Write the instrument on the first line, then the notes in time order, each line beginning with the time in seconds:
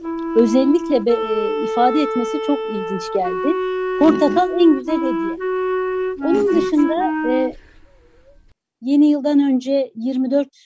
clarinet
0.00 E4
1.06 A4
3.21 F#4
4.84 E4
5.36 F#4
6.16 C#4
6.44 F#4
6.74 E4
6.96 D#4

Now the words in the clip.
özellikle be, e, ifade etmesi çok ilginç geldi. Portakal en güzel hediye. Onun dışında e, yeni yıldan önce 24